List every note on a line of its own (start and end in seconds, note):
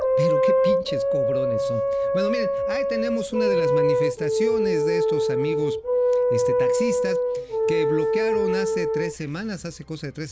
0.00 0.83 C5
0.84 3.32 C#5
3.32 4.15 B4
4.17 5.84 A4
5.84 7.49 B4
7.49 9.16 A4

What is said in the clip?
pero qué pinches cobrones son. Bueno, miren, ahí tenemos una de las manifestaciones de estos amigos este, taxistas que bloquearon hace tres semanas, hace cosa de tres